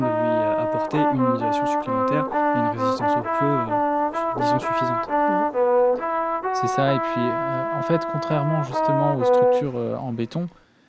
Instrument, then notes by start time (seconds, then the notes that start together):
trombone
0.00 D#4
0.95 D4
1.17 C4
1.39 D4
1.84 C4
2.32 D4
2.76 C4
3.00 D4
3.24 E4
3.67 D4
4.12 E4
4.38 D4
4.62 E4
5.08 D4
5.52 B3
5.98 E4
6.42 F#4
6.87 E4
8.73 D#4
9.18 B3